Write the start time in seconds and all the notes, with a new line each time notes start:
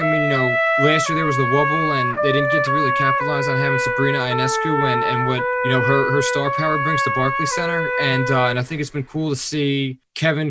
0.00 E5
1.05 C#5
2.16 D5
2.66 C#5
3.19 B4
4.30 A4
5.36 B4
6.43 C#5
7.50 B4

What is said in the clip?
I mean, you know, last year there was the wubble, and they didn't get to really capitalize on having Sabrina Ionescu and and what you know her her star power brings to Barclays Center, and uh, and I think it's been cool to see Kevin